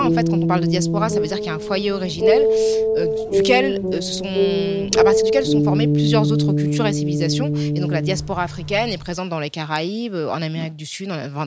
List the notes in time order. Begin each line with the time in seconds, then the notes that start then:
0.00 E3
1.08 G#3
2.19 A3
3.30 G3
3.81 F#3
4.33 G3
4.93 A3
5.44 D3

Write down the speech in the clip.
Ouais. En fait, quand on parle de diaspora, ça veut dire qu'il y a un foyer originel euh, duquel euh, se sont, à partir duquel se sont formées plusieurs autres cultures et civilisations. Et donc la diaspora africaine est présente dans les Caraïbes, en Amérique du Sud, dans,